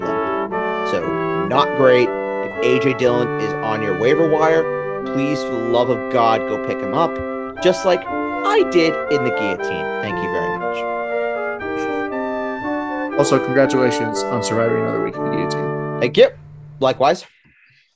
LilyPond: <<
  \new Staff \with { instrumentName = "trumpet" } { \time 4/4 \tempo 4 = 119 a'4 d''4 cis''4 d''4 | e''2 d''2~ | d''2 e''2~ | e''2. g''4 |
f''4 e''4 f''4 g''4 | a''4 f''2 g''4 | a''2 g''4 fis''4 | e''2 d''2 | }
  \new Staff \with { instrumentName = "horn" } { \time 4/4 e'4 fis'4 g'4 a'4 | b'4 a'2. | b'2 c''2~ | c''2. e''4 |
a'8 b'8 c''2 ais'4 | a'4 d''2 ais'4 | dis''4 d''8 c''8 b'4 a'4 | b'4 a'8 g'8 fis'2 | }
  \new Staff \with { instrumentName = "trombone" } { \time 4/4 cis'4 a4 e'4 d'4~ | d'4 cis'4 fis'2 | g'1~ | g'2. e'4 |
f'4 g'4 c'8 d'8 e'4 | f'2 ais'8 gis'8 g'4~ | g'4 fis'4 g'4 d'4~ | d'4 cis'4 a2 | }
  \new Staff \with { instrumentName = "tuba" } { \time 4/4 a8 g8 fis4 e4 fis4 | g4 a4 d2 | g8 a8 b8 g8 c'2~ | c'2. cis'4 |
d'4 c'8 ais8 a4 g4 | f4 ais2 dis'8 d'8 | c'4 d'4 e'4 d'4 | g4 a4 d2 | }
>>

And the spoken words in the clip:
limp. So, not great. If AJ Dillon is on your waiver wire, please, for the love of God, go pick him up, just like I did in the guillotine. Thank you very much. Also, congratulations on surviving another week of the guillotine. Thank you. Likewise.